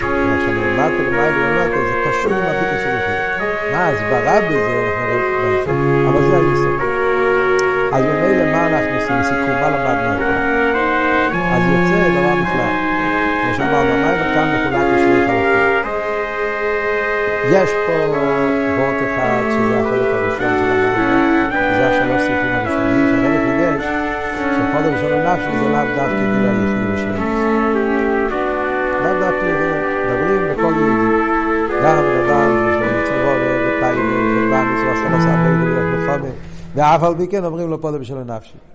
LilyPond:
<<
  \new Staff \with { instrumentName = "trumpet" } { \time 4/4 \tempo 4 = 53 cis''2 fis''4 dis''4~ | dis''4 cis''2 dis''4 | f''4 fis''4 gis''2 | fis''4 f''4 dis''2 |
e''2 fis''4 g''8 fis''8 | e''4 fis''2 e''4~ | e''4 d''2 a'4 | d''2 c''4 b'4 | }
  \new Staff \with { instrumentName = "trumpet" } { \time 4/4 gis'4 ais'8 c''8 cis''2 | c''4 gis'4 ais'4 gis'4~ | gis'4 ais'8 c''8 cis''4 c''4 | ais'4 gis'8 ais'8 c''2 |
cis''4. b'8 a'4 b'4~ | b'8 a'4. b'2 | a'8 g'8 fis'4 g'4 a'4 | gis'8 a'8 b'4. a'4 gis'8 | }
  \new Staff \with { instrumentName = "viola" } { \time 4/4 f'2 ais'4 gis'4~ | gis'8 fis'8 f'4 fis'4 dis'4 | cis'4. dis'8 f'4 dis'4 | cis'8 dis'8 f'8 g'8 gis'2~ |
gis'4 g'4 fis'8 e'8 d'4 | e'4 d'2. | cis'4 d'2 e'4 | f'4 e'2. | }
  \new Staff \with { instrumentName = "double bass" } { \time 4/4 cis'8 c'8 ais4 fis4 gis4~ | gis4 cis4 ais4 c'4 | cis'4 ais4 f4 fis8 gis8 | ais8 c'8 cis'4 gis2 |
cis'4 a4 d'8 cis'8 b4 | cis'4 d'8 cis'8 b8 a8 g4 | a4 b2 a4 | b8 a8 gis4 a4 e4 | }
>>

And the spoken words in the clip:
ואיך שהמלמטו למיילו למטו, זה קשור עם הביטל של יחידה. מה ההסברה בזה, אנחנו נראה בהמשך. אבל זה היסוד. אז ממילא מה אנחנו עושים לסיכום? מה למדנו עד פה? אז יוצא דבר נפלא. כמו שאמרנו, המיימר כאן מחולק לשני חלקים. יש פה וורט אחד, שזה החלק הראשון של המיימר, שזה השלוש סעיפים הראשונים, שהרבא חידש שפודו בשלום נפשי זה לאו דווקא גילו היחידי בשלימוס. לאו דווקא, מדברים לכל יהודי. גם בן אדם שיש לו יצר עורב וטייבה, שבא מצווה עשה לעשה אביידה בדרך מלחומת, ואף על פי כן אומרים לו פודו בשלום נפשי.